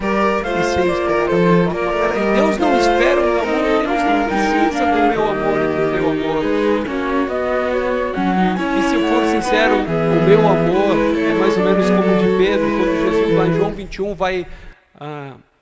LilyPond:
<<
  \new Staff \with { instrumentName = "flute" } { \time 4/4 \tempo 4 = 140 d''4 f''4 d''4 c''4 | d''4 dis''4 f''4 d''4 | dis''4 f''4 g''4 f''4 | dis''2 ais'4 b'4 |
cis''4 dis''4 cis''4 fis''4 | gis''4 fis''2 e''4~ | e''4 b'4 cis''4 d''4~ | d''8 cis''8 b'4 cis''4 b'4 | }
  \new Staff \with { instrumentName = "violin" } { \time 4/4 ais'4 c''4. ais'8 a'4 | ais'2 c''4. ais'8~ | ais'8 a'8 ais'2~ ais'8 gis'8 | g'2. gis'4 |
fis'1 | cis''2 b'8 fis'8 gis'4~ | gis'4 b'4 a'4. gis'8 | a'4 b'4. a'4 gis'8 | }
  \new Staff \with { instrumentName = "viola" } { \time 4/4 g'4 f'2.~ | f'4 g'4 f'2 | dis'4 d'4 dis'4 d'4 | ais2 dis'2 |
cis'4 b2 cis'8 dis'8 | e'2 dis'4 b4~ | b4 e'2 d'8 b8 | fis'4 e'2. | }
  \new Staff \with { instrumentName = "cello" } { \time 4/4 g4 a4 ais4 f4 | ais8 a8 g4 a4 ais4 | c'4 ais8 gis8 g8 gis8 ais4 | dis2. gis4 |
ais4 b2 fis4 | cis'4 a4 b4 e4~ | e4 gis4 a8 gis8 fis4~ | fis4 gis4 a4 e4 | }
>>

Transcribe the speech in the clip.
e sem esperar algo em troca. Mas peraí, Deus não espera o meu amor, Deus não precisa do meu amor e do teu amor. E se eu for sincero, o meu amor é mais ou menos como o de Pedro, quando Jesus, lá em João 21, vai ah,